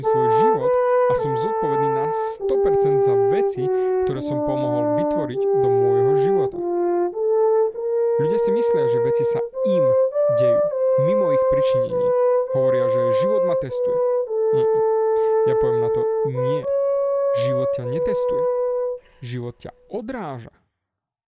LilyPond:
\new Staff \with { instrumentName = "horn" } { \time 4/4 \tempo 4 = 101 a'4 b'4 a'2 | g'2 fis'4 d'4~ | d'4 g'2 f'4 | a'4 ais'2. |
c''4 d''4 c''2 | b'4 c''2 b'4 | a'2.~ a'8 b'8 | cis''2 b'2 | }